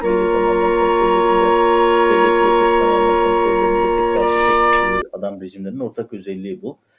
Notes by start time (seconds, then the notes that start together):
0.00 A#3 F4 C#5 A#5
4.21 D5